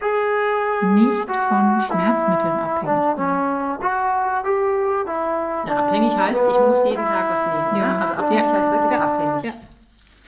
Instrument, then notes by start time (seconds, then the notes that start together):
trombone
0.01 G#4
1.27 F#4
1.90 E4
2.85 D4
3.16 C#4
3.82 F#4
4.44 G4
5.06 E4
5.67 D4
6.31 B3
6.95 E4
8.18 D4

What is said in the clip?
Nicht von Schmerzmitteln abhängig sein. na, abhängig heißt, ich muss jeden Tag was nehmen, oder? Ja. Also abhängig Ja. heißt wirklich Ja. abhängig. Ja.